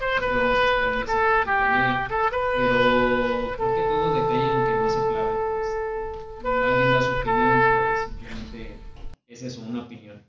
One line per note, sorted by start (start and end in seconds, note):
0.00 0.20 C5
0.20 1.05 B4
1.07 1.46 A4
1.46 2.09 G4
2.09 2.30 A4
2.31 3.58 B4
3.58 6.43 A4
6.43 7.25 B4
7.25 8.10 A4